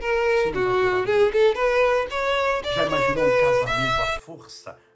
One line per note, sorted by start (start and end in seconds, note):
0.00 0.52 A#4
0.54 1.06 F#4
1.06 1.32 G#4
1.33 1.54 A4
1.54 2.06 B4
2.10 2.62 C#5
2.64 2.89 D5
2.89 3.15 C#5
3.15 3.66 B4
3.66 4.18 E5